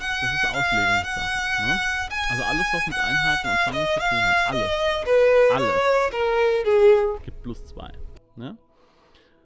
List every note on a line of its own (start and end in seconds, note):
0.00 0.53 F#5
0.53 1.03 F5
1.03 2.09 F#5
2.10 2.89 G#5
2.91 3.44 F#5
3.44 3.70 F5
3.73 3.99 D#5
3.99 4.51 F5
4.51 5.04 D#5
5.05 5.58 B4
5.58 6.11 C#5
6.11 6.64 A#4
6.64 7.17 G#4